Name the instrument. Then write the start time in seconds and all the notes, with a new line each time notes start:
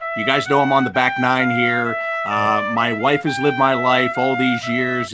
trumpet
0.00 E5
0.45 F#5
0.93 G5
1.38 F5
1.85 E5
2.30 D5
2.76 E5
2.99 F5
3.25 G5
3.70 E5
4.14 F5
4.62 E5